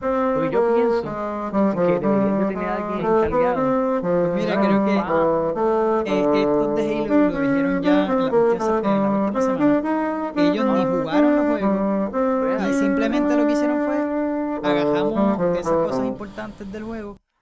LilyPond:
\new Staff \with { instrumentName = "bassoon" } { \time 4/4 \tempo 4 = 119 c'4 ais4 gis4 g8 f8 | g4 gis4 a8 b8 c'4 | f4 g4 e4 a4 | d2 d'8 cis'4 d'8 |
c'8 ais8 a8 g4 c'8 d'8 dis'8~ | dis'8 d'8 c'4 d'4 g4 | c'4 cis'4 d'2~ | d'4 d4 g8 f8 e8 c8 | }